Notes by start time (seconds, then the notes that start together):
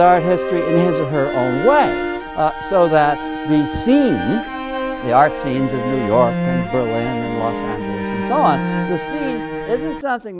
0.00 C4 G4 C5 D#5
1.10 D4 F4 A#4 F5
2.20 D#4 G5
3.88 D4
4.45 C4 C5
4.98 A#3
5.55 G#3 F5
6.12 F3
6.66 A#3 D4 A#4
7.23 G#3
7.78 G3 D#4 G5
8.34 F3
8.88 D#3